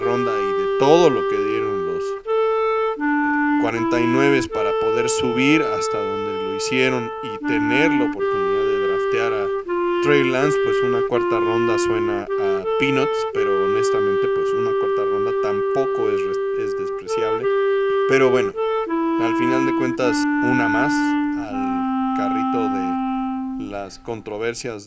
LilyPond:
\new Staff \with { instrumentName = "clarinet" } { \time 4/4 \tempo 4 = 81 g'2. a'4 | d'4 e'4 a'2~ | a'2 d'4 g'4~ | g'4 f'4 g'4 f'4~ |
f'8 g'8 a'4 g'2~ | g'2. a'8 g'8~ | g'4 a'8 e'4. d'4~ | d'4 c'2. | }